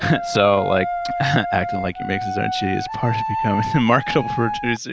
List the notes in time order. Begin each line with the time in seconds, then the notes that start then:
0.00 F5
1.92 F#5
2.87 A5
3.84 G#5